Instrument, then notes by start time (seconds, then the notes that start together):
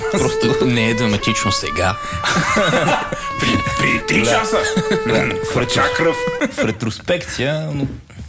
viola
0.00 A4
0.75 B4
1.20 C#5
1.63 D5
3.20 C#5
3.99 A4
5.62 B4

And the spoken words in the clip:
Просто не е драматично сега. При, при три Да. часа. Да, Хвърча кръв. В ретроспекция, но